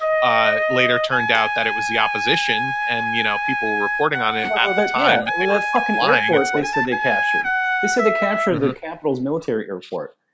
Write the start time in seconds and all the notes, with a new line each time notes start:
0.00 D#5
1.09 G#5
4.12 F#5
5.25 G#5
6.32 F#5
6.62 G#5
6.73 A5
6.90 G#5
7.44 F#5
7.98 E5